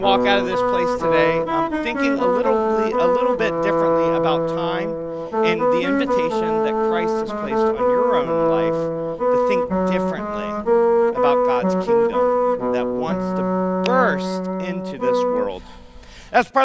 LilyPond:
\new Staff \with { instrumentName = "bassoon" } { \time 4/4 \tempo 4 = 124 b,4 b4 e4 e'8 dis'8 | cis'8 b8 a4 b4 e4~ | e2. a8 b8 | cis'8 b8 a2 gis8 a8 |
b4 e2 b4 | fis4 gis4 ais4 b4 | fis8 ais8 b4 b,4 fis4~ | fis2. b4 | }